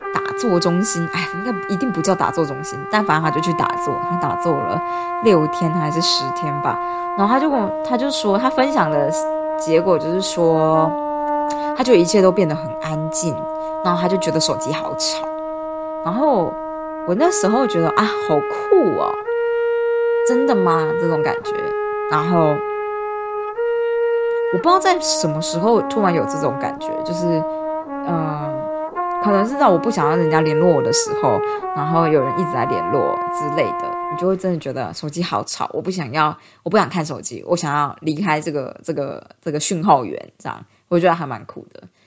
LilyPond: \new Staff \with { instrumentName = "trombone" } { \time 4/4 \tempo 4 = 56 g'2. f'4~ | f'2. dis'4~ | dis'2 d'4 dis'4~ | dis'1 |
gis'2 ais'2 | gis'2 ais'4 dis'4 | cis'4 dis'4 cis'8 dis'8 f'8 cis'8 | ais'4 gis'8 fis'8 f'2 | }